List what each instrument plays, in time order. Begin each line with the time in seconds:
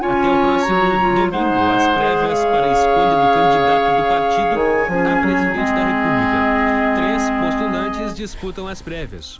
0.00 bassoon C#4, clarinet F4, oboe C#5, flute G#5
0.61 clarinet F#4, flute A#5
0.68 bassoon F#3
0.99 clarinet F4
1.31 bassoon G#3, clarinet D#4, oboe C5, flute F#5
1.96 clarinet G#4
2.28 oboe C#5, flute F5
2.58 bassoon C#3
4.54 bassoon D#3, flute G#5
4.87 bassoon F3, clarinet C#4, oboe G#4
5.22 bassoon F#3
5.52 bassoon G#3, clarinet C4, flute D#5